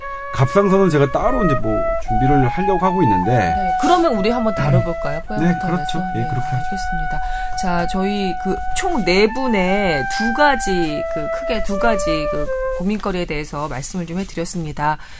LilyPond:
\new Staff \with { instrumentName = "flute" } { \time 4/4 \tempo 4 = 149 cis''2. dis''4 | e''4 fis''4 gis''4 a''4 | fis''2 e''2~ | e''4 fis''2.~ |
fis''1~ | fis''2. a''4 | g''2. e''4~ | e''4 d''2 c''4 | }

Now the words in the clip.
갑상선은 제가 따로 이제 뭐 준비를 하려고 하고 있는데 네, 그러면 우리 한번 다뤄볼까요? 네, 뽀얀거탑에서. 그렇죠. 예, 그렇게 하죠. 알겠습니다. 자, 저희 그 총 네 분의 두 가지 그 크게 두 가지 그 고민거리에 대해서 말씀을 좀 해드렸습니다.